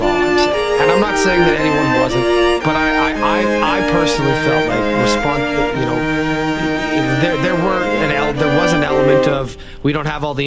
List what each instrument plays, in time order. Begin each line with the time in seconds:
0.00 cello D4, viola F4, violin D5 A5
0.51 cello A#3, viola G#4, violin A#5
0.77 violin C5
1.02 cello D#4, viola G4, violin A#4 G5
1.32 cello D4, viola F4
1.55 cello C4, viola D#4, violin C5 A5
2.08 cello A#3, viola F4, violin D5 A#5
2.59 viola D#4, cello D#4, violin A#4 G5
3.15 cello G#3, violin C5 G#5
3.64 cello A#3, viola D4, violin A#4
4.16 cello D#3, viola D#4, violin G5
4.69 cello G#3, violin C5 F5
5.20 cello A#3, viola D4, violin A#4
5.73 cello D#3, viola D#4, violin G5
6.78 cello D#4
7.06 cello D4
7.29 cello C4, violin C5
7.54 cello A#3
7.79 cello G#3, violin F5
8.10 cello A3
8.34 cello B3, viola D4, violin D5 G5
8.84 cello C4, viola D#4, violin G4 C5